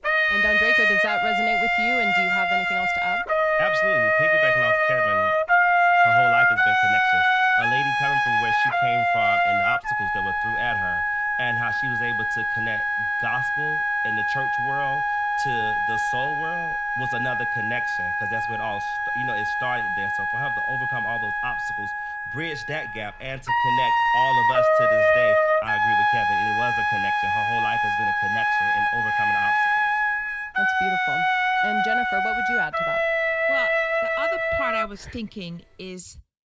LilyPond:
\new Staff \with { instrumentName = "trumpet" } { \time 4/4 \tempo 4 = 55 dis''4 f''2 dis''4~ | dis''4 f''4 fis''4 gis''4 | f''4 gis''2.~ | gis''1~ |
gis''1~ | gis''4. ais''4 dis''4 gis''8~ | gis''1 | fis''2 e''2 | }